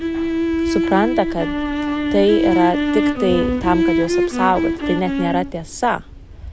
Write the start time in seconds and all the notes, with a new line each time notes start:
0.00 E4
1.37 D4
2.27 E4
2.72 D4
3.15 B3
3.63 E4
4.08 F4
4.31 B3
4.55 E4
4.80 D4
5.02 C#4